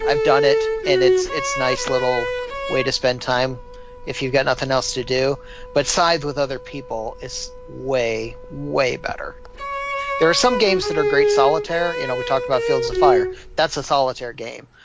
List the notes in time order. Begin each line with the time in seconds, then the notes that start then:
0.00 A4
0.83 F#4
1.28 C#5
1.76 B4
2.50 C#5
2.90 B4
9.58 C#5
10.42 B4
10.64 F#4
10.81 G#4
11.67 B4
12.51 A#4
12.91 F#4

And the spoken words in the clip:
I've done it, and it's it's nice little way to spend time if you've got nothing else to do. But Scythe with other people is way way better. There are some games that are great solitaire. You know, we talked about Fields of Fire. That's a solitaire game.